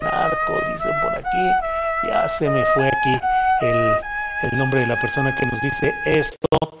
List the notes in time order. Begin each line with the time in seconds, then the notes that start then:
0.00 D#5
0.78 E5
1.23 F#5
1.61 E5
2.43 D#5
2.78 G#5
3.20 F#5
3.60 D#5
4.01 G#5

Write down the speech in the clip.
narco, dicen por aquí. Ya se me fue aquí el, nombre de la persona que nos dice esto,